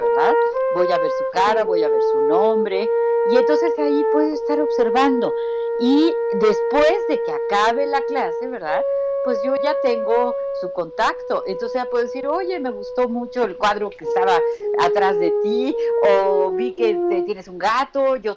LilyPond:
\new Staff \with { instrumentName = "horn" } { \time 4/4 \tempo 4 = 111 ais'4 c''4. ais'8 a'4~ | a'4 ais'2 a'4 | ais'1~ | ais'1 |
cis''1 | b'1~ | b'2 ais'4 gis'4~ | gis'4 ais'4 gis'8 fis'8 f'4 | }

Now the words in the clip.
¿verdad? Voy a ver su cara, voy a ver su nombre, y entonces ahí puedo estar observando. Y después de que acabe la clase, ¿verdad? Pues yo ya tengo su contacto. Entonces ya puedo decir, oye, me gustó mucho el cuadro que estaba atrás de ti, o vi que te tienes un gato, yo